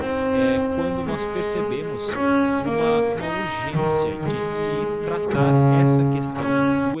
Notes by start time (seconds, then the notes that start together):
0.00 C4
1.06 G#3
2.14 C#4
2.65 A#3
3.19 D#4
3.74 D#3
4.26 G#3
5.33 C#3
6.41 C#4